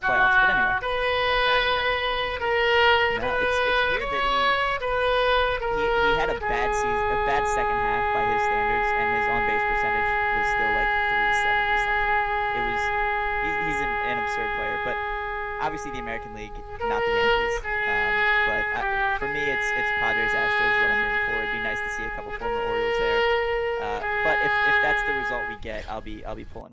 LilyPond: \new Staff \with { instrumentName = "oboe" } { \time 4/4 \tempo 4 = 75 fis'4 b'2 ais'4 | b'4 cis''4 b'4 ais'4 | gis'1~ | gis'1~ |
gis'1~ | gis'4 ais'4 gis'4. g'8 | gis'1 | ais'2 gis'2 | }